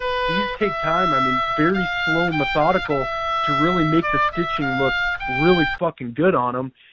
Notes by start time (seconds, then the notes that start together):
0.00 B4
0.60 E5
1.73 F5
2.31 G5
2.60 F5
2.89 E5
4.02 D5
4.32 E5
4.60 F5
5.19 G5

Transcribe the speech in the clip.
These take time. I mean, it's very slow, methodical to really make the stitching look really fucking good on them.